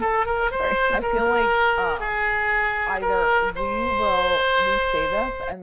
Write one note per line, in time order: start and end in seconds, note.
0.00 0.25 A4
0.25 0.51 A#4
0.51 1.01 C5
1.01 1.99 A#4
1.99 3.00 G#4
3.01 3.51 A#4
3.55 5.53 C5